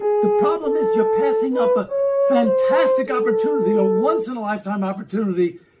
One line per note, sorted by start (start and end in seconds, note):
0.00 0.60 G#4
0.63 1.51 A4
1.51 1.82 B4
1.88 2.43 C#5
2.43 3.04 C5
3.06 4.28 A4